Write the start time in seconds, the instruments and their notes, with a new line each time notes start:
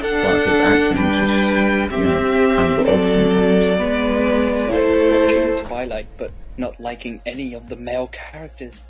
0.00 cello D4, viola D4, violin A4 F#5
0.94 cello G3, violin B4 G5
1.89 cello C4, viola C4, violin G4 E5
2.83 cello F#3, violin A4 D5
3.77 cello G#3, viola B3, violin B4
4.69 cello A3, viola E4, violin A4 C5